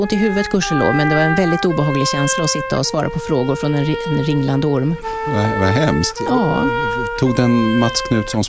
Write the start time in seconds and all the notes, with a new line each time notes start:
0.00 G#4
0.60 G4
1.69 C5
2.82 A#4
5.03 A4
6.15 A#4
7.25 C5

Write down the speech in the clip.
ont i huvudet gudskelov, men det var en väldigt obehaglig känsla att sitta och svara på frågor från en, en ringlande orm. Vad, vad hemskt. Ja. Tog den Mats Knutssons